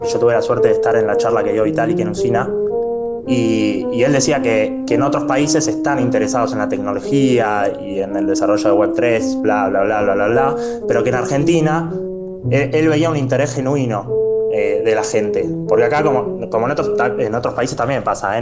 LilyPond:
\new Staff \with { instrumentName = "tuba" } { \time 4/4 \tempo 4 = 111 ais4 a4 ais4 dis8 f8 | g8 gis8 ais4 c'4 b4 | c'4 d'4 dis'4 c'4~ | c'4 gis4 cis'4 dis'4 |
e'4 c'4 cis'8 b8 ais4 | gis8 fis8 e4 fis4 b,4~ | b,2 a2 | gis8 e8 a8 gis8 fis4 gis4 | }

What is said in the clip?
Yo tuve la suerte de estar en la charla que dio Vitalik en Usina. Y, y él decía que, que, en otros países están interesados en la tecnología y en el desarrollo de Web3, bla, bla, bla, bla, bla, bla, pero que en Argentina él veía un interés genuino eh, de la gente. Porque acá, como, como en, otros, países también pasa, ¿eh?